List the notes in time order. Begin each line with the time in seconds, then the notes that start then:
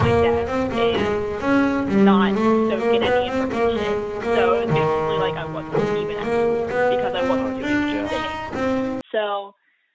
0.00 A#3
0.47 C4
0.71 A#3
0.96 G#3
1.40 C#4
1.87 G3
2.34 A3
2.78 A#3
3.05 B3
3.27 C4
3.52 A#3
3.75 G#3
4.22 A#3
4.69 D#3
5.77 G#3
6.22 A#3
6.70 B3
7.17 C4
7.62 D4
8.05 D#4
8.54 C4